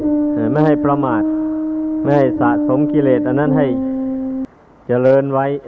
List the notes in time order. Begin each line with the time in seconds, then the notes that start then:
0.00 D4
1.04 D#4
2.35 D4
3.44 C4